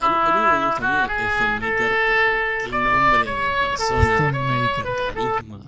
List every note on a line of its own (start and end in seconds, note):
0.01 0.81 E4
0.81 1.08 F#4
1.08 1.60 G#4
1.60 2.69 A4
2.71 3.25 D5
3.25 3.78 C#5
3.78 4.32 A4
4.32 4.84 C#5
4.84 5.11 B4
5.15 5.41 A4